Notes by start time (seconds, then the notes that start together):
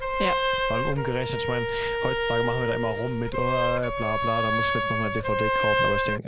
0.00 C5
0.96 A#4
3.32 C5
3.82 C#5
5.23 C5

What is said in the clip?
Ja. Vor allem umgerechnet, ich meine, heutzutage machen wir da immer rum mit, oh, bla bla, da muss ich mir jetzt noch mal eine DVD kaufen, aber ich denke,